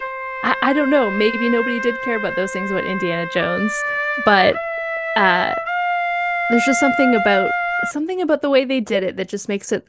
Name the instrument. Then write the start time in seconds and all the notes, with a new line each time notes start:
trumpet
0.00 C5
3.38 D5
4.53 E5
5.65 F5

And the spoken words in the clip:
I, I don't know maybe nobody did care about those things about Indiana Jones but uh there's just something about something about the way they did it that just makes it